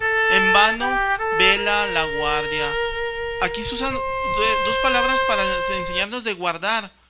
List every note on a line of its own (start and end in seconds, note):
0.00 0.76 A4
0.79 1.18 G4
1.18 1.55 A4
1.55 3.89 A#4
3.90 6.04 C5